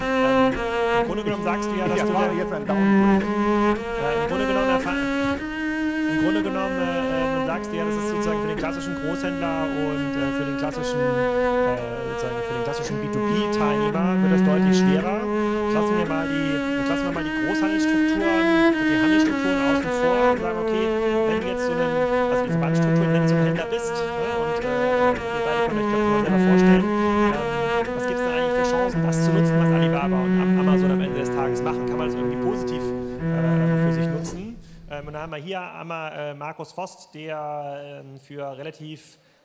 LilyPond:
\new Staff \with { instrumentName = "cello" } { \time 4/4 \tempo 4 = 56 c'8 ais8 gis4. g8 gis8 ais8 | c'8 cis'8 dis'4 c'4 gis4 | cis'2 b4 ais4 | gis4 fis4 gis4 cis'4 |
dis'4 e'8 dis'8 cis'8 b8 a4 | b4 e4 ais4 b8 ais8 | gis8 fis8 gis8 ais8 b4 e4 | fis4 b,2 e4 | }